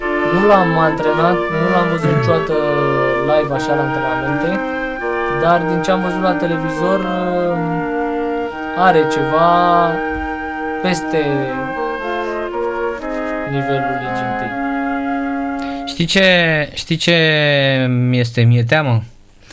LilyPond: <<
  \new Staff \with { instrumentName = "flute" } { \time 4/4 \tempo 4 = 120 d''4 a'4 d''4 e''4~ | e''4 d''2 g''4~ | g''1~ | g''2 f''2~ |
f''4 g''2.~ | g''1 | f''8 dis''8 cis''4 dis''4 f''4 | fis''4 f''2. | }
  \new Staff \with { instrumentName = "oboe" } { \time 4/4 a'2 ais'8 d''4. | cis''4 d''2 ais'4~ | ais'4 c''4 d''4 ais'4~ | ais'4 c''2 ais'4~ |
ais'1~ | ais'2. c''4~ | c''4 ais'4 gis'2~ | gis'1 | }
  \new Staff \with { instrumentName = "clarinet" } { \time 4/4 f'4 e'4 f'4 ais'4 | a'8 g'8 f'2 dis'4~ | dis'2 f'4 dis'4~ | dis'2. d'4~ |
d'4 dis'2.~ | dis'1 | f'2 dis'4 cis'4 | gis4 cis'2. | }
  \new Staff \with { instrumentName = "bassoon" } { \time 4/4 d'4 c'4 ais4 g4 | a4 ais2 dis4 | dis'8 d'8 c'4 ais4 dis4 | dis'8 d'8 c'8 ais8 gis4 ais4~ |
ais4 dis2.~ | dis2 dis'8 d'8 c'8 ais8 | a4 ais4 c'4 cis'4 | c'4 cis'2. | }
>>